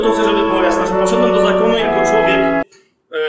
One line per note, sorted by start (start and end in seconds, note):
0.00 0.46 A3
0.00 0.87 E4
0.00 1.77 A4
0.00 0.88 C#5
0.46 0.88 G#3
0.87 1.76 F#3
0.87 1.76 F#4
0.87 1.76 D5
1.76 2.63 E3
1.76 2.22 B3
1.76 2.63 G#4
1.76 2.63 E5
2.22 2.63 C#4